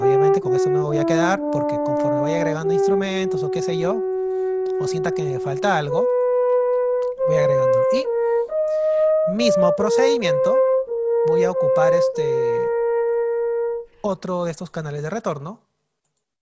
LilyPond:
\new Staff \with { instrumentName = "horn" } { \time 4/4 \tempo 4 = 138 g'4 fis'4 e'4 d'4~ | d'2 g'4 fis'4~ | fis'1~ | fis'4. b'2~ b'8~ |
b'8 c''2 ais'4 dis''8~ | dis''4. d''4 ais'4 c''8~ | c''4 ais'4. c''4. | ais'1 | }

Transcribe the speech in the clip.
Obviamente con esto no me voy a quedar porque conforme vaya agregando instrumentos o qué sé yo, o sienta que me falta algo, voy agregándolo. Y mismo procedimiento, voy a ocupar este otro de estos canales de retorno